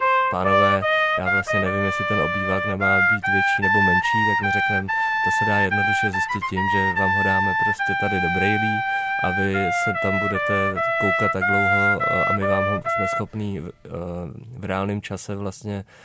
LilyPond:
\new Staff \with { instrumentName = "trumpet" } { \time 4/4 \tempo 4 = 145 c''4 d''4 dis''4 f''8 dis''8 | d''2~ d''8. f''4 g''16~ | g''8. a''4 ais''4 g''4 a''16~ | a''4.~ a''16 g''4 a''8 b''16 c'''16 ais''16~ |
ais''8. a''2 g''4~ g''16~ | g''2. f''4 | e''4 d''4 e''4. f''8~ | f''4 e''4 d''4 e''4 | }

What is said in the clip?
pánové, já vlastně nevím, jestli ten obývák nemá být větší nebo menší, tak mi řekneme, to se dá jednoduše zjistit tím, že vám ho dáme prostě tady do brailí a vy se tam budete koukat tak dlouho eh, a my vám ho jsme schopní v, eh, v reálném čase vlastně